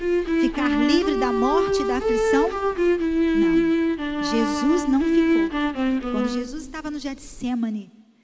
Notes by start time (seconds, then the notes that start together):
0.00 F4
0.27 E4
0.55 D4
1.00 G4
2.00 A4
2.51 G4
2.76 F4
2.98 E4
3.97 D4
5.00 E4
5.50 D4
5.74 C4
6.01 B3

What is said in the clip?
Ficar livre da morte e da aflição? Não. Jesus não ficou. Quando Jesus estava no Getsemane,